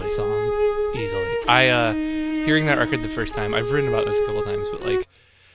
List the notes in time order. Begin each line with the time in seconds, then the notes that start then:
0.00 G#4
0.96 A#4
1.45 D#4
3.30 G#4
4.80 F#4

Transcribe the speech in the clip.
that song. easily. I uh hearing that record the first time, I've written about this a couple times, but like